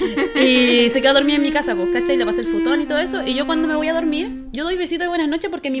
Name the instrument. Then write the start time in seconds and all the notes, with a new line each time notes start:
viola
0.00 A#4
1.18 D#4
1.63 F4
2.44 E4
2.84 C4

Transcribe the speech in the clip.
Y se quedó dormida en mi casa, pues, ¿cachai? Le pasé el futón y todo eso. Y yo cuando me voy a dormir, yo doy besito de buenas noches porque mi